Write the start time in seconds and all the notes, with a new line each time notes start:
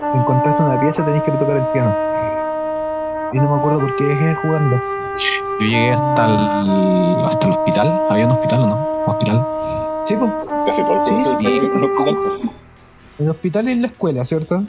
0.00 D4
0.97 D#4
3.35 D4
3.78 G4
5.71 D4
6.65 D#4
10.48 D4
11.44 G4